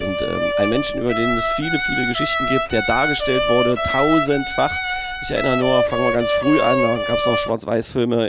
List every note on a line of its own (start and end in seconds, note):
0.00 1.07 D5
1.09 1.61 E5
1.61 2.14 F#5
2.14 2.68 E5
2.69 3.19 F#5
3.19 3.73 D5
3.75 4.28 E5
4.28 5.35 F#5
5.35 5.61 E5
5.61 5.88 D5
5.90 6.17 C#5
6.19 6.42 D5
6.42 6.95 C#5
6.95 7.48 D5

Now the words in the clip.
Und ähm, ein Menschen, über den es viele, viele Geschichten gibt, der dargestellt wurde, tausendfach. Ich erinnere nur, fangen wir ganz früh an, da gab es noch Schwarz-Weiß-Filme.